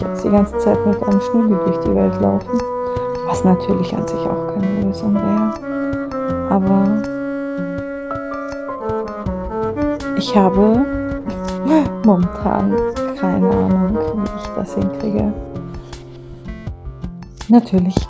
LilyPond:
\new Staff \with { instrumentName = "bassoon" } { \time 4/4 \tempo 4 = 123 fis8 gis8 ais4 b4 e4 | fis4 b2. | e2~ e8 e'4 cis'8~ | cis'8 c'4 cis'2~ cis'8~ |
cis'2 a8 gis8 fis8 a8 | d'8 cis'8 b4 cis'4 fis4~ | fis4 gis4 ais8 c'8 cis'8 ais8 | fis8 dis8 gis4 cis2 | }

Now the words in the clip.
jetzt die ganze Zeit mit einem Schnulli durch die Welt laufen, was natürlich an sich auch keine Lösung wäre. Aber ich habe momentan keine Ahnung, wie ich das hinkriege. Natürlich